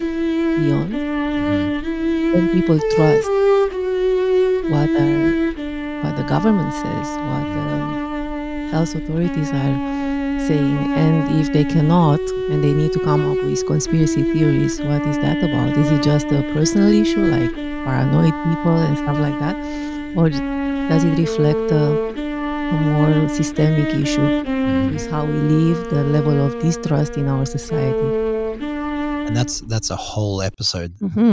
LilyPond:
\new Staff \with { instrumentName = "viola" } { \time 4/4 \tempo 4 = 65 e'4 d'4 e'4 a'8 g'8 | fis'4 e'4 d'2~ | d'2 cis'2~ | cis'4 fis'2 e'4 |
d'2 e'4 d'4~ | d'2 cis'4 a4 | d'4. dis'8 d'8 c'8 ais4~ | ais2 a4 d'4 | }